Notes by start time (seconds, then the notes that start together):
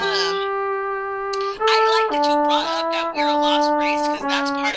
0.00 G4
1.59 A4
2.10 D4
2.62 E4
3.14 D4
4.21 C#4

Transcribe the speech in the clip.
Um, I like that you brought up that we are a lost race because that's part